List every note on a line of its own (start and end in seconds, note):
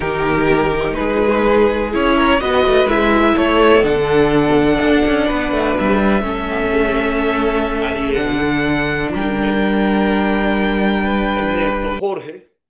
0.00 0.97 D#3
0.00 1.91 D#4
0.00 0.95 G4
0.00 0.94 A#4
0.94 1.94 G#3
0.94 2.16 G#4
0.94 1.90 B4
1.91 2.41 C#4
1.91 2.39 E4
1.91 2.40 C#5
2.16 2.40 A#4
2.40 2.65 B3
2.40 2.89 F#4
2.40 3.34 B4
2.40 2.88 D#5
2.65 2.85 A3
2.85 3.33 G#3
2.85 3.83 E4
2.85 3.37 E5
3.34 3.83 A3
3.34 5.26 A4
3.34 3.84 C#5
3.83 4.79 D3
3.83 6.22 D4
3.83 5.76 F#5
4.80 5.04 D4
5.06 5.30 C#4
5.26 5.51 B3
5.26 6.22 B4
5.51 5.75 A3
5.78 6.22 G3
5.78 8.13 E5
6.22 8.14 A3
6.22 8.14 C#4
6.22 9.13 A4
8.13 9.12 D3
8.13 12.00 D4
8.13 9.09 F#5
9.13 12.00 G3
9.13 11.04 A#4
9.13 12.00 G5
11.04 12.00 B4